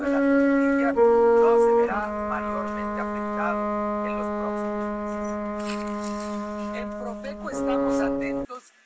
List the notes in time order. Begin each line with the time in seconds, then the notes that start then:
0.00 C#4
0.95 A#3
1.89 G#3
7.50 C#3